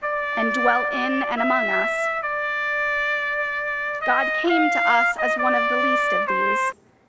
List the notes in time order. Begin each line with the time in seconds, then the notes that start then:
0.02 D5
1.36 E5
2.22 D5
4.01 D#5
4.48 F5
5.17 D#5
5.37 D5
6.27 C5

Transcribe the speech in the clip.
and dwell in and among us. God came to us as one of the least of these